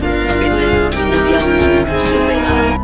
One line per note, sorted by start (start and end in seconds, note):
0.00 0.92 D4
0.00 0.93 F4
0.00 0.47 A#4
0.00 0.91 F5
0.47 0.93 G#4
0.91 1.40 D#4
0.91 1.40 G4
0.91 1.87 A#4
0.91 1.83 G5
1.40 1.86 C#4
1.40 1.86 F4
1.85 2.33 C4
1.85 2.77 D#4
1.85 2.32 G#4
1.85 2.77 G#5
2.32 2.77 A#3
2.32 2.77 A#4